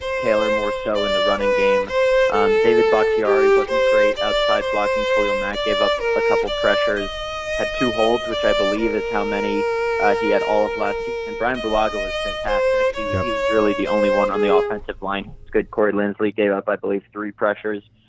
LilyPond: \new Staff \with { instrumentName = "violin" } { \time 4/4 \tempo 4 = 130 c''2 d''4 b'4 | c''4 a'2 g'4 | c''4 d''4 c''2 | d''4 ais'4 d''4 dis''4~ |
dis''2 d''4 ais'4~ | ais'1~ | ais'4 dis''2 c''4 | cis''2 c''4 gis'4 | }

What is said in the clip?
Taylor more so in the running game. Um, David Bakhtiari wasn't great outside blocking. Khalil Mack gave up a couple pressures, had two holds, which I believe is how many uh, he had all of last season. Brian Bulaga was fantastic. He, Yep. he was really the only one on the offensive line. Was good. Corey Linsley gave up, I believe, three pressures.